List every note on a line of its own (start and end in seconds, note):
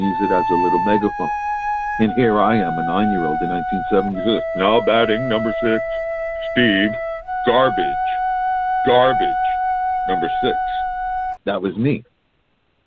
0.00 1.00 A5
1.00 2.03 G#5
2.05 4.12 F#5
4.12 7.21 E5
7.21 11.35 F#5